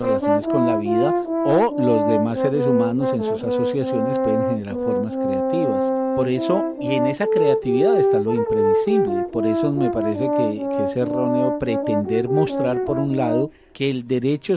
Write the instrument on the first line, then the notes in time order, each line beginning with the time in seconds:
horn
0.01 C4
0.21 D4
0.42 E4
0.84 F4
1.24 E4
1.69 D4
2.33 C4
2.51 B3
2.98 C4
3.17 A3
3.39 B3
3.76 C4
4.69 B3
5.06 C4
6.33 E4
6.77 D4
7.20 A4
7.62 G4
8.26 A4
8.35 A#4
8.46 A4
8.86 G4
9.06 F4
9.32 E4
9.75 F4
9.93 E4
10.14 D4
10.54 C#4
11.00 D4
11.63 C#4
11.82 D4
12.04 F#4
12.26 G4
12.47 C#4
12.68 F#4
12.86 E4
13.08 D#4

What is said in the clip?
relaciones con la vida o los demás seres humanos en sus asociaciones pueden generar formas creativas. Por eso, y en esa creatividad está lo imprevisible. Por eso me parece que, es erróneo pretender mostrar, por un lado, que el derecho